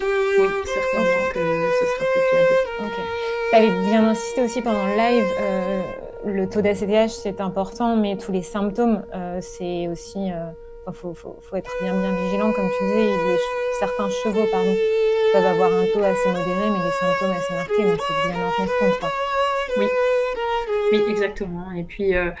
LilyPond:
\new Staff \with { instrumentName = "violin" } { \time 4/4 \tempo 4 = 90 g'4 c''4 b'4 c''4 | ais'2. c''4~ | c''4 ais'2.~ | ais'1~ |
ais'4. b'2~ b'8~ | b'4. a'2~ a'8 | b'8 cis''2 gis'8 cis''8 ais'8 | b'8 cis''4 b'4 ais'8 gis'4 | }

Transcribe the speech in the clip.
Oui, certainement que ce sera plus fiable. Ok. Tu avais bien insisté aussi pendant le live, euh, le taux d'ACDH c'est important, mais tous les symptômes, euh, c'est aussi. Il euh, faut, faut, faut, être bien, bien vigilant. Comme tu disais, les, certains chevaux pardon, peuvent avoir un taux assez modéré, mais des symptômes assez marqués, donc il faut bien en tenir compte. Quoi. Oui, oui, exactement. Et puis,